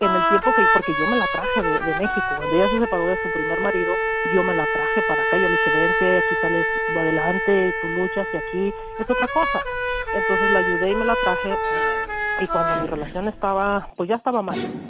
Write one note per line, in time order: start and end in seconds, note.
0.01 0.41 E4
0.42 0.81 A4
0.81 1.42 C#5
1.42 1.62 B4
1.62 1.80 A4
1.80 2.00 G4
2.02 2.40 F#4
2.40 2.80 B4
2.82 9.06 A4
9.08 9.26 B4
9.26 9.64 C#5
9.64 10.05 B4
10.06 10.87 A4
10.88 11.49 B4
11.49 12.07 A4
12.07 12.47 G#4
12.47 12.87 E4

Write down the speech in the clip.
en el tiempo que, porque yo me la traje de, México, cuando ella se separó de su primer marido, yo me la traje para acá, yo le dije, vente, aquí sales adelante, tú luchas y aquí es otra cosa. Entonces la ayudé y me la traje y cuando mi relación estaba, pues ya estaba mal.